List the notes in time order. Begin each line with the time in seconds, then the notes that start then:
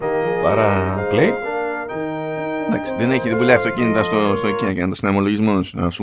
0.00 D#3 A#3 G4 D#5
0.22 F3 G#4
0.46 G3 D#4 A#4
0.94 G#3 C5 F5
1.42 A#3 D4 A#4
1.87 D#3 D#4 G5
2.37 D#4
2.59 D4
2.83 C4 C5
3.07 A#3
3.28 A3 F4 F5
3.77 F3 A4 D#5
4.24 A#3 A#4 C#5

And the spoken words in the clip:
Παρά Play. Εντάξει, δεν έχει, δεν πουλάει αυτοκίνητα στο, στο IKEA για να τα συναμολογισμός να σου